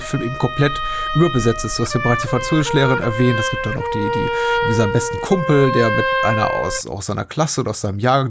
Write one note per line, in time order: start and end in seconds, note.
0.00 1.90 D#5
1.90 2.26 D5
2.26 2.64 C5
2.64 3.01 A#4
3.01 3.77 C5
3.78 5.29 A#4
5.29 6.81 C5